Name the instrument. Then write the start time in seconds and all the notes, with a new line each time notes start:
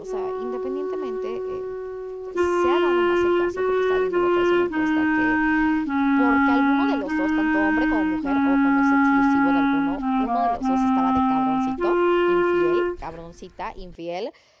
clarinet
0.00 F#4
2.34 F4
3.53 F#4
4.10 F4
4.69 D#4
5.86 C#4
7.05 D#4
8.22 C#4
9.98 C4
10.26 A#3
10.60 C4
11.78 F4